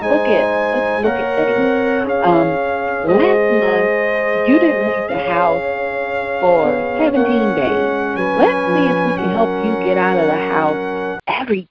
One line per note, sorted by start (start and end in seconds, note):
0.00 1.02 G#3
0.00 1.02 D#4
0.00 1.03 C5
0.00 1.03 G#5
1.03 1.56 A#3
1.03 2.04 A#4
1.03 3.06 C#5
1.03 2.05 F#5
1.56 2.04 C4
2.04 3.05 C#4
2.04 7.12 G#4
2.04 3.07 F5
3.06 5.09 G#3
3.06 5.10 C5
3.06 5.08 D#5
5.08 6.61 C#4
5.08 8.17 C#5
5.08 7.11 F5
6.63 7.14 B3
7.14 7.64 A#3
7.14 11.20 C#4
7.14 8.16 F#5
7.66 8.15 G#3
8.15 8.65 F#3
8.15 9.18 B4
8.15 9.17 G#5
8.65 9.16 F3
9.17 11.20 F#3
9.17 11.20 A#4
9.17 11.20 F#5